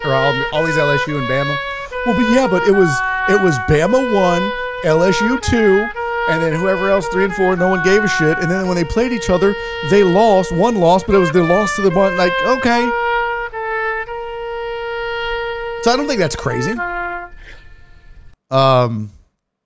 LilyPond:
\new Staff \with { instrumentName = "oboe" } { \time 4/4 \tempo 4 = 111 ais'4 b'4 cis''4. b'8~ | b'8 ais'8 fis'2 b'4~ | b'4 ais'4 gis'4 ais'4 | b'4 ais'8 gis'8 fis'2 |
ais'1~ | ais'8 c''8 d''4 c''4. ais'8~ | ais'4 a'4 ais'2~ | ais'2~ ais'8 a'8 f'4 | }